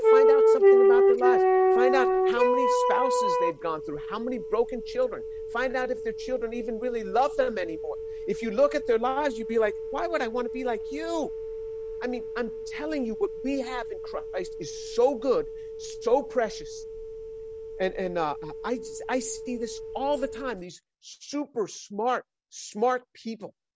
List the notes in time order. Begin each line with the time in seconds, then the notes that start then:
0.00 A4
0.57 G4
1.17 F#4
2.35 B4
3.52 A4